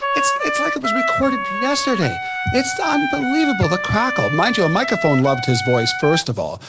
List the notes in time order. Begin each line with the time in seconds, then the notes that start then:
0.00 C#5
0.39 D5
0.83 E5
1.22 C#5
2.01 F#5
2.81 G5
3.22 F#5
3.62 D5
4.81 E5
5.24 F#5
6.02 G5